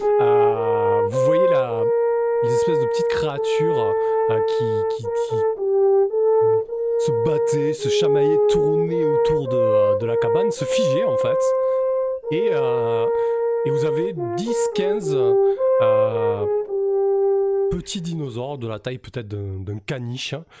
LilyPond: \new Staff \with { instrumentName = "horn" } { \time 4/4 \tempo 4 = 108 gis'4 ais'4 c''4 ais'4~ | ais'2 a'2~ | a'4 ais'8 a'8 g'4 a'4 | ais'2 gis'2 |
ais'4 c''4 ais'4 c''4~ | c''2 ais'2~ | ais'4. f'8 ais'8 gis'8 g'4 | c''4 ais'8 gis'8 g'2 | }